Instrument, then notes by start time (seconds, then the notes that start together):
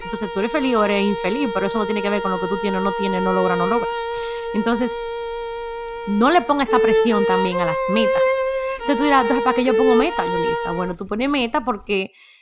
violin
0.00 A#4
6.67 A4
7.09 A#4
7.50 C5
8.79 A#4
9.65 A4
10.08 A#4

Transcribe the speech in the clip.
Entonces tú eres feliz o eres infeliz, pero eso no tiene que ver con lo que tú tienes o no tienes, no logra, no logra. Entonces, no le ponga esa presión también a las metas. Entonces tú dirás, entonces, ¿para qué yo pongo meta, Yulisa? Bueno, tú pones meta porque,